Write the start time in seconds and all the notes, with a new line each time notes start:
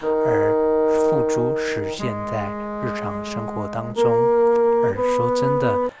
0.00 D#3
1.98 G#3
3.95 A#3
4.94 B3